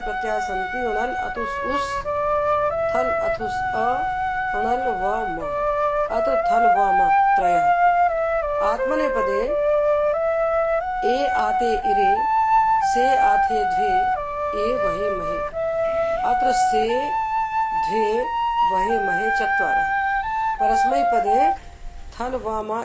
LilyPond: \new Staff \with { instrumentName = "flute" } { \time 4/4 \tempo 4 = 89 fis''2 cis''4 d''4 | e''4 fis''2. | d''4 e''8 f''8 g''4 f''4 | e''8 d''8 c''4 d''4 e''4 |
fis''4. g''8 a''4 g''4 | fis''4 d''2 e''4 | fis''4 a''2 ais''4 | g''2 a''8 g''8 f''8 g''8 | }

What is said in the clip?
प्रत्ययाः सन्ति णल् अतुस् उस् थल अथुस अ णल् व म अत्र थल व म त्रयः। आत्मने पदे, ए आते इरे, से आथे द्वे, ए वहे महे। अत्र से, द्वे, वहे महे चत्वारः। परस्मै पदे थल वामा